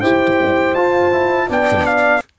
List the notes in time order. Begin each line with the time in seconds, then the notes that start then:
0.00 E4 G4 C5 G5
0.74 F4 A5
1.11 E4
1.47 B3 D4 D5 G5
1.85 F5